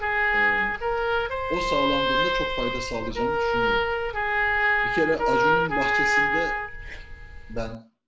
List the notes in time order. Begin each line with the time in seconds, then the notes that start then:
0.00 G#4
0.81 A#4
1.30 C5
3.15 A#4
4.13 G#4
5.19 A#4
5.69 G#4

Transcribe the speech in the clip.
Ee, o sağlandığında çok fayda sağlayacağını düşünüyorum. Bir kere Acun'un bahçesinde ben